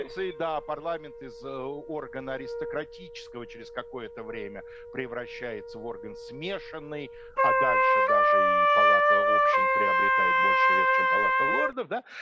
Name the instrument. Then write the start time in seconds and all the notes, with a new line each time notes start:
trumpet
0.00 A#4
7.36 C5
8.07 D5
9.52 C5